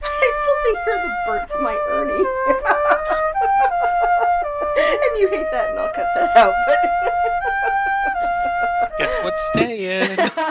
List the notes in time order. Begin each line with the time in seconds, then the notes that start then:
0.01 D5
0.73 F5
1.49 D5
2.23 C5
2.61 D5
2.96 D#5
3.34 G5
3.70 F5
4.43 D5
5.19 D#5
5.92 F5
7.40 G5
8.14 F5
8.90 D#5